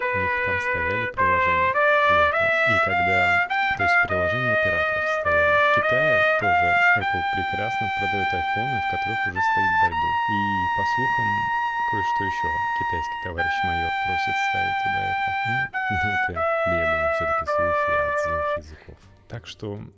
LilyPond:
\new Staff \with { instrumentName = "trumpet" } { \time 4/4 \tempo 4 = 103 b'2 c''4 d''4 | e''4 f''4 g''8 f''8 dis''4~ | dis''4 d''4 dis''4 f''4 | g''1 |
a''4 ais''2.~ | ais''2. g''4~ | g''2. fis''4 | e''2 d''2 | }